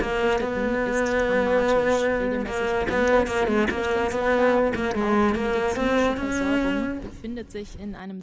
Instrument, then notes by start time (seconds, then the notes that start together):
cello
0.00 A#3
0.40 B3
2.46 A#3
2.89 B3
3.27 A#3
3.47 G#3
3.70 A#3
4.11 B3
4.75 A#3
4.94 G#3
5.34 A#3
5.76 C4
6.17 C#4